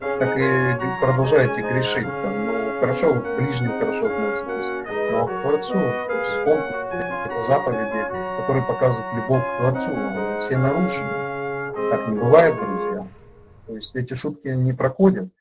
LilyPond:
<<
  \new Staff \with { instrumentName = "trumpet" } { \time 4/4 \tempo 4 = 148 f''8 fis''8 gis''4 ais''4 gis''4~ | gis''8 fis''8 f''2. | fis''2 f''4 fis''4 | dis''4 cis''4 dis''4 f''4 |
fis''4 gis''4 ais''4 gis''4 | ais''2. gis''4 | fis''2 f''2~ | f''4 dis''4 cis''2 | }
  \new Staff \with { instrumentName = "horn" } { \time 4/4 gis'4 cis''2. | c''4 gis'2. | ais'4 gis'2 fis'4 | b'4 ais'4 b'2 |
cis''1~ | cis''1~ | cis''4 c''4 gis'2~ | gis'2~ gis'8 g'8 gis'4 | }
  \new Staff \with { instrumentName = "trombone" } { \time 4/4 cis'8 dis'8 f'4 fis'8 f'8 dis'8 cis'8 | dis'4 cis'2.~ | cis'4 dis'4 cis'2 | dis'8 e'8 fis'2 gis'4 |
cis'8 fis'4 f'8 fis'4. f'8 | fis'2. f'4 | dis'8 cis'8 dis'4 cis'2~ | cis'4 c'4 cis'8 dis'8 f'4 | }
  \new Staff \with { instrumentName = "tuba" } { \time 4/4 cis'8 c'8 ais8 cis'8 fis4 gis4~ | gis4 cis4 cis'4 b4 | ais4 c'4 cis'4 ais4 | gis4 fis4 b4 ais8 gis8 |
ais4 f8 cis'8 ais8 fis8 cis'4 | fis2. cis'4 | c'4 gis4 cis'4 cis4~ | cis4 gis4 ais4 gis4 | }
>>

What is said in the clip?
так и продолжаете грешить. Там, ну, хорошо, к ближним хорошо относитесь, но к Творцу, то есть комплекс заповеди, которые показывают любовь к Творцу, они все нарушены. Так не бывает, друзья. То есть эти шутки не проходят.